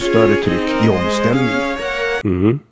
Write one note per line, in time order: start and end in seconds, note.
0.00 0.45 C#4
0.00 0.43 F4
0.00 0.67 G#4
0.00 0.45 C#5
0.44 0.89 C4
0.44 0.89 D#4
0.44 1.31 D#5
0.67 0.89 A#4
0.89 1.33 G#3
0.89 1.78 G#4
0.89 1.35 C5
1.31 1.78 C#4
1.31 2.21 C#5
1.31 1.76 F5
1.78 2.21 A#3
1.78 2.21 A#4
1.78 2.21 F#5